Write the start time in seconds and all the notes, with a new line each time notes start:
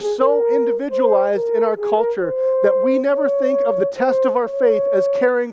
0.00 G#4
0.18 A#4
0.89 C5
1.34 A#4
1.77 G#4
1.96 A#4
2.20 C5
3.07 C#5
3.95 C5
4.43 C#5